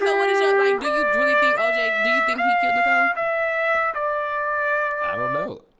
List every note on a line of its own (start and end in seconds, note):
0.00 0.78 G4
0.83 1.57 D5
1.57 2.34 E5
2.37 3.15 F5
3.16 3.94 E5
3.94 5.48 D5